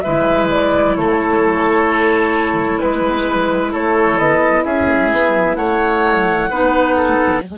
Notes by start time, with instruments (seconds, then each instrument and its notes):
0.00 bassoon G#3, clarinet E4, oboe B4, flute E5
0.49 flute D5
0.96 bassoon A3, oboe A4, flute C#5
2.79 bassoon G#3, flute B4, oboe B4
3.72 bassoon A3, oboe A4, flute C#5
4.18 bassoon B3, flute D#5
4.64 bassoon C#4, oboe G#4, flute E5
5.12 bassoon B3
5.55 bassoon A3, oboe C#5, flute F#5
6.49 bassoon B3, clarinet D#4, oboe B4
6.96 oboe A4